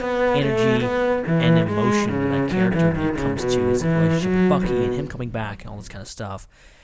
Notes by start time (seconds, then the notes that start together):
0.00 B3
0.42 A3
0.80 B3
1.26 E3
1.67 G#3
2.08 C#3
2.51 F#3
2.74 E3
2.95 D#3
3.16 C#3
3.39 B2
3.80 E3
4.21 F#3
4.64 B2